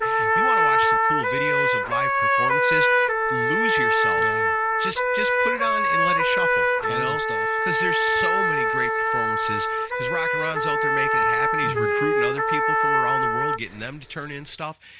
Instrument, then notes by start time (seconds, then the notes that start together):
trumpet
0.00 A4
1.23 B4
1.90 C#5
2.49 B4
3.08 A4
4.95 B4
5.58 C#5
6.18 B4
6.83 A4
9.90 B4
10.54 A4
11.75 G#4
12.37 A4